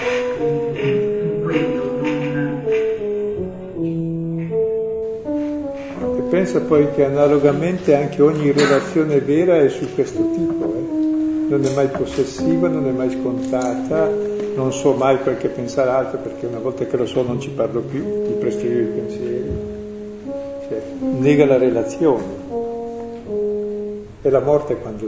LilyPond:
\new Staff \with { instrumentName = "tuba" } { \time 4/4 \tempo 4 = 80 b8 ais8 gis4 b4. a8 | gis8 fis8 e4 a4 d'8 cis'8 | b4 cis'4 fis2~ | fis8 fis'4 e'4 dis'4 cis'8~ |
cis'8 c'2 gis4 cis'8~ | cis'2. cis4 | gis2. cis'4 | c'4 cis'4 ais4 gis4 | }